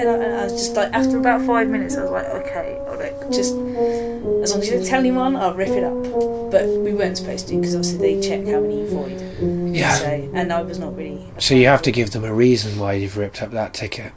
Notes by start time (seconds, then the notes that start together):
0.00 A#3
0.94 C4
1.89 C#4
3.28 B3
3.75 A#3
4.23 G#3
4.69 F#3
5.65 B3
6.12 A#3
6.58 G#3
7.01 F#3
7.50 F3
7.98 G3
8.44 G#3
8.88 F#3
9.40 F3
9.85 C#3
10.32 F#3